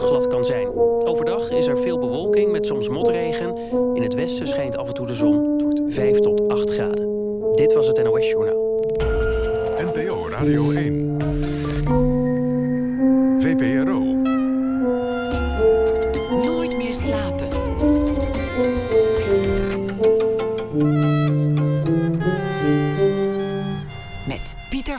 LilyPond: \new Staff \with { instrumentName = "tuba" } { \time 4/4 \tempo 4 = 81 b4 ais4 b4 gis4 | ais4 b4 cis'4 d'4 | gis2 a2~ | a2 d2 |
b4. c'2~ c'8 | b4 a4 b4 cis'4 | d'8 cis'8 b8 a8 g4 a4 | d4. e8 fis8 d8 g4 | }